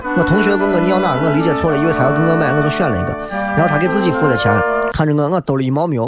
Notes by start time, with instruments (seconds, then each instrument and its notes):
0.00 bassoon B3, clarinet D4, oboe F#4, flute B4
0.28 bassoon A3
0.57 bassoon G3, oboe B4, flute E5
1.09 bassoon A3, clarinet C#4
1.38 oboe A4, flute D5
1.65 bassoon D3, clarinet A3, oboe F#4
3.28 bassoon G3, clarinet A#3, oboe G4
3.83 bassoon A3, clarinet C4, flute C5
4.12 oboe F4
4.36 clarinet A#3, bassoon A#3, flute D5
4.65 clarinet A3